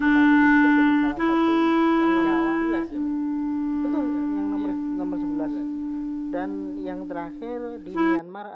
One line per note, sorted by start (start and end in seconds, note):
0.00 1.15 D4
1.17 2.86 E4
2.86 7.91 D4
7.94 8.19 E4